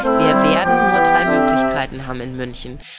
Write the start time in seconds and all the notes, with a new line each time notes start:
0.00 A3 C4 E4 C5
0.31 G3
0.61 F3 B3 G4 G5
0.91 E3
1.22 D3 C4 E5
1.52 C3